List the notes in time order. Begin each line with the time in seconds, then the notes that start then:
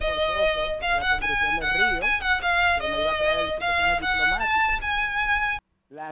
0.01 D#5
0.81 F5
1.00 F#5
1.21 G#5
1.60 F#5
2.01 G#5
2.21 F#5
2.41 F5
2.79 D#5
3.60 F5
4.01 F#5
4.39 A5
4.81 G#5